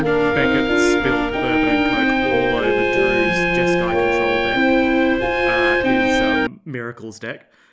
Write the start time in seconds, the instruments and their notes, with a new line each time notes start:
0.00 tuba A#3, viola D4, clarinet A#4, oboe F5
0.34 tuba C4, viola D#4
0.68 tuba D4, viola F4
1.00 tuba A#3, viola D4
1.31 viola D#4, tuba D#4, oboe G5
1.65 tuba D4
1.94 tuba C4, clarinet C5
2.30 tuba A#3
2.59 tuba G#3, viola F4, oboe G#5
2.94 tuba G3
3.25 tuba F3
3.87 tuba A#3, clarinet C#5, oboe G5
4.54 tuba C4, viola E4, clarinet C5
5.20 viola F4, tuba F4, oboe G#5
5.83 tuba C4, viola D#4, oboe G5
6.32 clarinet A#4